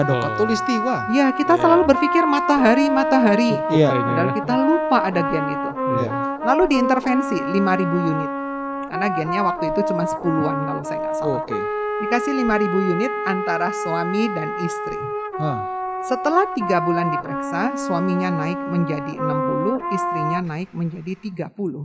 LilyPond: \new Staff \with { instrumentName = "trombone" } { \time 4/4 \tempo 4 = 94 fis'2~ fis'8 dis'8 f'4 | dis'2 cis'4 dis'4 | cis'4 c'8 cis'8 dis'8 c'8 cis'4~ | cis'2 fis'8 f'8 dis'4 |
cis'4 dis'4 gis'2~ | gis'1 | fis'2 f'4 cis'4~ | cis'2 c'4 f'4 | }